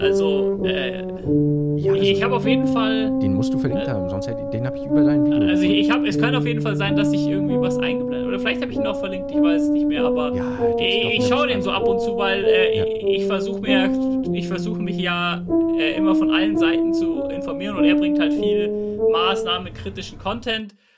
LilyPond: \new Staff \with { instrumentName = "tuba" } { \time 4/4 \tempo 4 = 98 g4 fis4 d4 g4 | c'2 cis'2 | d'2 d4~ d16 d'8.~ | d'16 b2 cis'4 d'8.~ |
d'16 b4 ais4 b4 ais8.~ | ais16 a4 g4 c'4 f8.~ | f4~ f16 e'8. dis'4 e'4 | cis'4 d'4 gis4 a4 | }